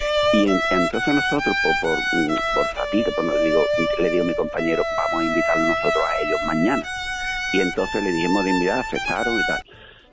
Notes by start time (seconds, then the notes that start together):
0.00 D5
0.47 E5
0.93 F#5
1.38 G5
1.84 F#5
2.28 E5
2.75 D5
4.56 E5
6.83 F#5
7.78 A5
8.94 G5
9.05 G#5
9.16 F#5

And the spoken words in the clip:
Y en- entonces nosotros, por, por, mm, por fatiga, pues nos digo, le digo a mi compañero, vamos a invitarlos nosotros a ellos mañana. Y entonces le dijimos de invitar, aceptaron y tal.